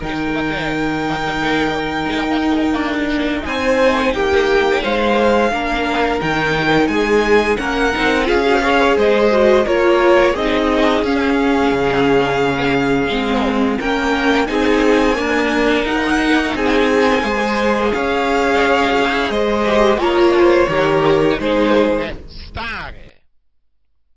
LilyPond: <<
  \new Staff \with { instrumentName = "violin" } { \time 4/4 \tempo 4 = 87 g''1~ | g''4 gis''4 g''4 f''4~ | f''4 g''4 gis''4 fis''4 | f''4 dis''4 cis''4 dis''4 |
f''1 | g''4 gis''2 fis''4 | gis''2 f''2 | dis''4 cis''2 c''4 | }
  \new Staff \with { instrumentName = "violin" } { \time 4/4 ais'1~ | ais'4 c''4 g'4 c''4 | ais'2 gis'4 ais'4 | gis'8 cis''8 c''4 ais'4 gis'4~ |
gis'1 | ais'4 gis'4 ais'2 | gis'4 c''4 cis''2 | c''4 ais'8 c''8 ais'4 gis'4 | }
  \new Staff \with { instrumentName = "viola" } { \time 4/4 dis'1~ | dis'1 | d'4 dis'2 cis'8 dis'8 | f'16 fis'16 gis'4 fis'8 f'4 dis'4 |
cis'2. c'4 | cis'4 dis'4 ais4 dis'4~ | dis'4 gis'2.~ | gis'8 g'8 f'4 g'4 dis'4 | }
  \new Staff \with { instrumentName = "cello" } { \time 4/4 dis2. dis'4 | d'4 c'4 ais4 gis4 | ais4 dis4 gis4 ais8 c'8 | cis'4 gis4 ais4 c'4 |
cis'4 cis2 gis4 | ais4 c'4 d'4 dis'4 | c'4 gis4 cis'2 | gis4 ais4 dis4 gis4 | }
>>